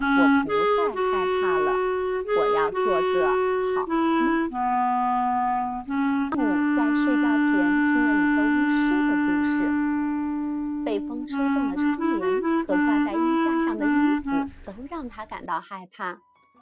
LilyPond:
\new Staff \with { instrumentName = "clarinet" } { \time 4/4 \tempo 4 = 133 cis'4 gis'4 fis'2~ | fis'4 gis'4 fis'2~ | fis'8 e'4. b2~ | b4 cis'4 d'2~ |
d'1~ | d'1~ | d'4 cis'4 d'8 e'8 fis'8 e'8 | d'4 e'4. d'4 cis'8 | }